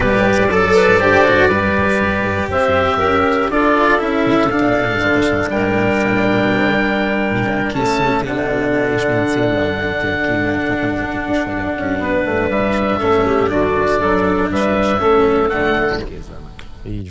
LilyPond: <<
  \new Staff \with { instrumentName = "oboe" } { \time 4/4 \tempo 4 = 120 d''1~ | d''4 e''2 d''4 | e''4 f''2 g''4~ | g''2.~ g''8 a''8~ |
a''8 fis''2.~ fis''8~ | fis''1~ | fis''4 e''2 d''4~ | d''4 e''2 fis''4 | }
  \new Staff \with { instrumentName = "clarinet" } { \time 4/4 b'4 a'8 b'8 c''4 b'4~ | b'4 c''4 ais'4 a'4~ | a'2. ais'4~ | ais'2.~ ais'8 a'8~ |
a'1~ | a'1 | b'2 a'8 g'8 fis'4 | a'4 b'4 a'2 | }
  \new Staff \with { instrumentName = "cello" } { \time 4/4 g'4 a'4 g'8 fis'8 g'4~ | g'2. f'4 | e'4 d'2.~ | d'2.~ d'8 cis'8~ |
cis'8 d'2.~ d'8~ | d'1~ | d'2 cis'4 d'4~ | d'2 cis'4 a4 | }
  \new Staff \with { instrumentName = "bassoon" } { \time 4/4 g4 fis4 d4 g4~ | g4 c'4 cis'4 d'4 | cis'4 d'4 d4 g4~ | g2.~ g8 a8~ |
a8 d2.~ d8~ | d2 d'4. cis'8 | b8 a8 g4 a4 d4 | fis4 g4 a4 d4 | }
>>